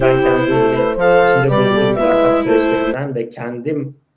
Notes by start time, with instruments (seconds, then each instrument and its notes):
0.00 bassoon C4, viola E4, horn G4, clarinet C5
0.22 bassoon B3
0.49 bassoon A3, horn A4
0.74 horn B4
0.94 bassoon F3, viola A4, horn C5, clarinet F5
1.47 bassoon G3, viola G4, horn B4, clarinet D5
1.73 horn A4
1.95 bassoon G#3, viola E4, horn B4, clarinet E5
2.45 bassoon A3, horn A4, clarinet C5